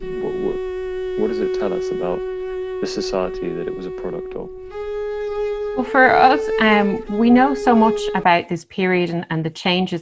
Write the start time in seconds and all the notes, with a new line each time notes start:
0.00 F#4
4.71 G#4
5.85 A4
7.07 G#4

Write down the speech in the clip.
What, what, what does it tell us about the society that it was a product of? Well, for us, um, we know so much about this period and, and the changes